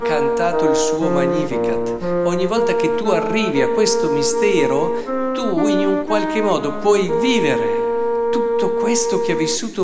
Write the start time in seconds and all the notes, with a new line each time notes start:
0.00 A#3
0.50 D#3
0.99 F3
1.49 A#2
2.00 F3
2.54 A#3
3.02 A3
3.53 A#3
5.04 C4
5.55 D4
6.06 D#4
6.55 G#3
7.07 A#3